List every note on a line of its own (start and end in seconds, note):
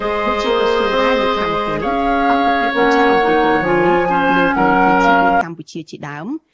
0.00 0.43 G#3
0.00 2.72 G#4
0.00 1.79 C5
0.00 1.80 D#5
0.44 0.89 A#3
0.90 1.35 C4
1.35 1.81 G#3
1.80 2.74 C#4
1.80 4.08 C#5
1.80 2.73 F5
2.73 3.60 A#3
2.73 3.18 C#4
2.73 3.63 F#5
3.22 3.64 D#4
3.60 4.51 F3
3.60 4.08 F4
3.60 4.54 G#5
4.08 5.41 C#4
4.08 4.55 C5
4.54 5.41 F#3
4.54 5.41 A#4
4.54 5.00 F#5
5.02 5.41 F5